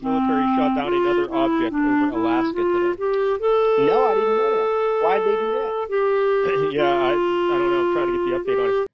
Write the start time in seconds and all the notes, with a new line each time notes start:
0.00 C4
0.84 F4
1.28 E4
1.70 D4
2.11 E4
2.52 F4
2.98 G4
3.39 A4
5.88 G4
6.76 F4
8.44 G4